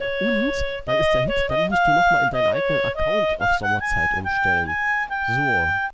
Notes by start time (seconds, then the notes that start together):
0.00 C#5
0.86 D#5
1.28 C#5
1.48 D#5
1.70 F5
2.32 D#5
2.53 C#5
2.95 D#5
3.39 F5
3.61 F#5
3.80 G#5
4.23 G5
4.66 G#5
5.08 G5